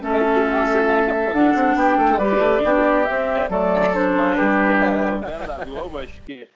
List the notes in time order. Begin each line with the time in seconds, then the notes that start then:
0.00 A3 C#4 A4 E5
1.32 D4 F#5
1.54 C4
1.75 B3 G4 G5
1.97 A3 A4
2.18 G3 G4 B4 D5
2.38 A3
2.62 B3 D4 G4
3.04 C4 E5
3.49 F#3 A3 A4 D5
3.93 D4 C5
4.35 G3 G4 B4